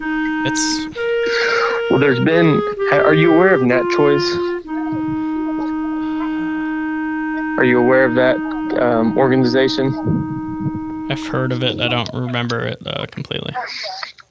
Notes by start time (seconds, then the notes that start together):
0.00 D#4
0.95 A#4
2.28 G#4
2.76 G4
3.68 F4
4.64 D#4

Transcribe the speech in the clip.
It's Well, there's been. Are you aware of Net Choice? Are you aware of that um, organization? I've heard of it. I don't remember it uh, completely.